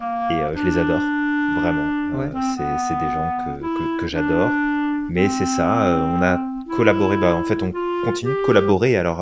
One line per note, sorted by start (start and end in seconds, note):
0.00 0.50 A#3
0.54 2.31 D4
2.31 2.55 C4
2.55 3.58 B3
3.59 4.10 E4
4.11 5.12 D4
5.12 6.65 C4
6.65 7.68 E4
7.71 8.22 F4
8.22 8.73 G4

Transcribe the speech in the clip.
et euh, je les adore, vraiment. Ouais. Euh, c'est, c'est des gens que, que, que j'adore. Mais c'est ça, euh, on a collaboré, bah, en fait, on continue de collaborer, alors